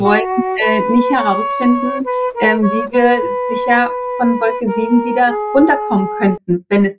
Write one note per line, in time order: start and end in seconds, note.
0.02 0.59 F#4
0.59 1.15 B4
1.15 2.02 C#5
2.04 2.33 B4
2.34 2.59 A#4
2.59 2.88 C#5
2.91 4.64 B4
4.64 5.22 A#4
5.26 6.38 G#4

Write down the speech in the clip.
wollen äh, nicht herausfinden, ähm, wie wir sicher von Wolke 7 wieder runterkommen könnten, wenn es